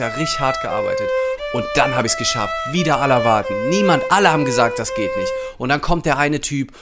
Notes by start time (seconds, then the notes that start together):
0.00 E5
0.68 C5
1.38 D5
2.05 E5
2.76 D5
3.42 C5
4.14 B4
4.86 C5